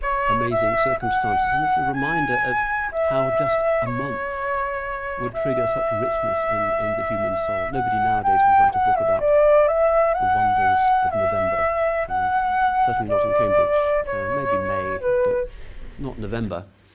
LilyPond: \new Staff \with { instrumentName = "flute" } { \time 4/4 \tempo 4 = 124 cis''4 e''4 fis''2 | gis''2 e''2 | cis''2. e''4~ | e''1 |
fis''4 g''4 fis''8 e''8 d''4 | e''4 fis''2 e''4~ | e''4 fis''2 d''4~ | d''4 cis''2 b'4 | }